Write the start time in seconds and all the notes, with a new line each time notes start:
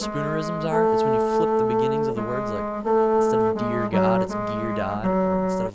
0.00 G#3
0.69 A3
2.15 G#3
2.83 A3
3.54 G#3
3.92 F#3
4.28 G#3
5.02 F#3